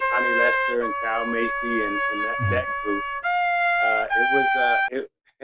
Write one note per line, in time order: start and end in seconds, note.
0.00 0.78 C5
0.81 3.23 C#5
3.23 4.04 F5
4.09 4.88 G5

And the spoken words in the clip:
Ronnie Lester and Kyle Macy and and that mm-hmm. that group, uh, it was uh, it